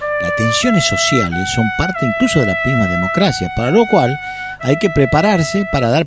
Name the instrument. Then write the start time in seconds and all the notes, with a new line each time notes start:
trumpet
0.00 D5
0.62 E5
1.31 F#5
1.94 E5
3.25 F#5
4.59 E5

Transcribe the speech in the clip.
las tensiones sociales son parte incluso de la misma democracia, para lo cual hay que prepararse para dar